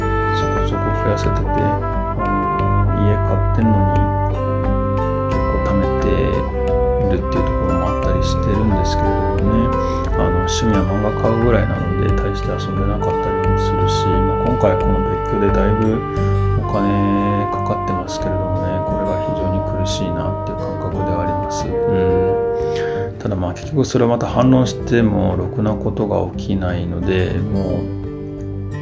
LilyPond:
\new Staff \with { instrumentName = "trombone" } { \time 4/4 \tempo 4 = 83 a'4 e'4 d'8 e'8 f'4 | e'4 d'4 c'2~ | c'4 b4 c'2 | d'4 c'4 a'4 g'4~ |
g'2 a'2~ | a'2 g'4 f'4~ | f'4 dis'2.~ | dis'4 d'4 ais2 | }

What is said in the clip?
そこそこ増やせててあの家買ってんのに結構貯めてるっていうところもあったりしてるんですけれどもねあの趣味は漫画買うぐらいなので大して遊んでなかったりもするし、まあ、今回この別居でだいぶお金かかってますけれどもねこれが非常に苦しいなっていう感覚ではあります。うんただまあ結局それはまた反論してもろくなことが起きないのでもう